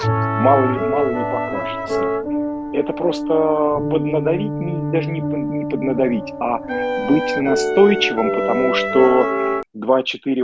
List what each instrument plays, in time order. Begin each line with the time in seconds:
0.00 tuba A2, trombone C#4, horn E4, trumpet A4
0.75 tuba A3, horn A4, trumpet E5
1.12 tuba B3, trombone D4
1.50 tuba C#4, trombone E4
1.87 tuba A3, trombone C#4
2.23 tuba D4, trombone D4, trumpet F#5
3.75 tuba D3
5.19 tuba D4
5.94 tuba C#4
6.67 tuba B3, horn B4, trumpet G5
7.43 tuba A3, horn F#4, trumpet F#5
8.16 tuba G3, horn B4, trumpet E5
8.90 tuba A3, trombone C#4, horn A4
9.27 horn G4